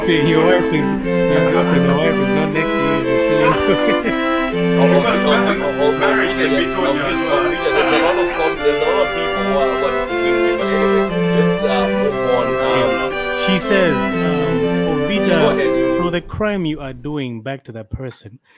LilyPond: <<
  \new Staff \with { instrumentName = "violin" } { \time 4/4 \tempo 4 = 119 a'2 c''4 d''4~ | d''4 e''4 c''4 d''4 | e''4 d''2 e''4~ | e''2 g''2 |
a''8 g''8 f''2 e''4 | f''4 e''4 d''2 | e''4. f''8 g''4 e''4~ | e''4 d''2 c''4 | }
  \new Staff \with { instrumentName = "violin" } { \time 4/4 e'2 a'2 | g'4 b'4 a'4 g'8 f'8 | e'4 a'4 g'2~ | g'2 c''2~ |
c''4 d''2 c''4~ | c''2. b'4 | c''2 d''4 c''8 b'8 | a'2 g'2 | }
  \new Staff \with { instrumentName = "viola" } { \time 4/4 c'1 | b4 e'2 d'4 | c'2 b4 c'4~ | c'4. d'8 e'8 f'8 g'8 e'8 |
f'8 g'8 a'4 g'2 | f'4 g'4 a'4 g'4~ | g'2. c'4~ | c'2 b4 e'4 | }
  \new Staff \with { instrumentName = "cello" } { \time 4/4 a4. g8 f8 e8 f4 | g4 gis4 a4 b4 | c'4 f4 g4 c4~ | c2 c'8 d'8 e'8 c'8 |
f'8 e'8 d'8 c'8 b8 g8 c'8 b8 | a4 g4 f4 g4 | c4 c'4 b4 a8 g8 | f8 e8 f8 d8 g4 c4 | }
>>